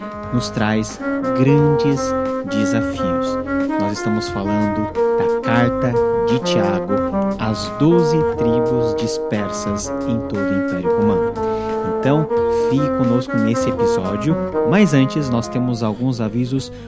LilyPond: \new Staff \with { instrumentName = "bassoon" } { \time 4/4 \tempo 4 = 122 gis2 cis'8 c'8 ais4 | c'4 cis'4 c'4 cis'8 dis'8 | f'4 dis'4 ais4 c'4 | ais4 f4 c'8 g8 gis4 |
ais4 dis2 gis4 | cis4 cis'4 ais4 a4~ | a4 ais4 c'4 cis'8 c'8 | ais8 gis8 fis8 dis8 gis2 | }